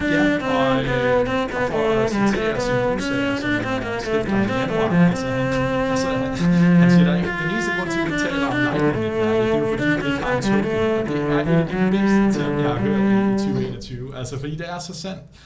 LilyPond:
\new Staff \with { instrumentName = "cello" } { \time 4/4 \tempo 4 = 141 d'4 c'4 b4 c'8 b8 | a4 g8 a8 b4 cis'4 | d'8 c'8 ais8 a8 g8 c'8 a8 f8 | c'2. f4~ |
f4 f'4. e'8 d'8 cis'8 | d'8 d8 a2 d'8 cis'8 | b8 g8 a4 d4 e8 fis8 | g4 d4 g2 | }